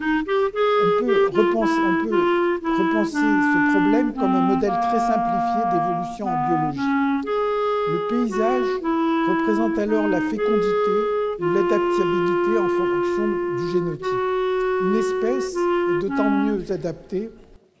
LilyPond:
\new Staff \with { instrumentName = "clarinet" } { \time 4/4 \tempo 4 = 116 dis'8 g'8 gis'4 g'8 f'8 e'4 | f'4 e'4 d'2 | c'4 ais2. | b4 cis'4 gis'2 |
fis'4 e'2 dis'4 | gis'2 f'2~ | f'2. fis'4~ | fis'2 f'4 cis'4 | }